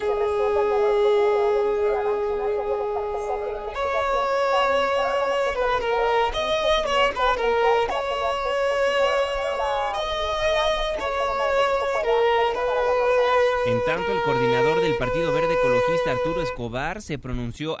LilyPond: \new Staff \with { instrumentName = "violin" } { \time 4/4 \tempo 4 = 116 gis'1~ | gis'2.~ gis'16 cis''8.~ | cis''2~ cis''8. b'8 ais'8.~ | ais'16 dis''4 cis''8 b'8 ais'4 cis''8.~ |
cis''2.~ cis''16 dis''8.~ | dis''4~ dis''16 cis''2 ais'8.~ | ais'16 b'2~ b'8. ais'4~ | ais'4 b'2. | }